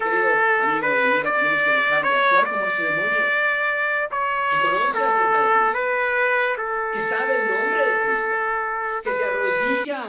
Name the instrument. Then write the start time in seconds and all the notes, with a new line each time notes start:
trumpet
0.00 A4
0.81 B4
1.24 D5
2.03 C#5
2.45 D5
4.11 C#5
4.94 A4
5.73 B4
6.57 A4
9.05 B4